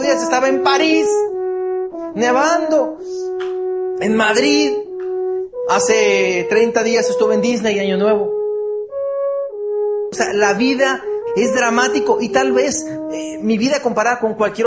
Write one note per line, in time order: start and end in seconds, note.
0.02 0.44 E4
0.46 0.87 F#4
0.87 1.27 G#4
1.27 1.91 F#4
1.92 2.12 E4
2.12 2.97 D#4
2.98 4.21 F#4
4.21 4.84 G#4
4.85 5.48 F#4
5.53 6.34 B4
6.34 6.76 A#4
6.77 7.61 B4
7.63 8.88 G#4
8.88 9.49 C#5
9.49 10.13 G#4
10.14 10.35 F#4
10.35 10.56 G#4
10.57 10.77 A#4
10.77 10.98 F#4
11.02 11.21 G#4
11.21 11.41 A#4
11.41 11.63 C5
11.63 12.26 G#4
12.27 12.68 G4
12.68 13.53 D#4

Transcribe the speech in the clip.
días estaba en París, nevando, en Madrid. Hace 30 días estuve en Disney, Año Nuevo. O sea, la vida es dramático y tal vez eh, mi vida comparada con cualquier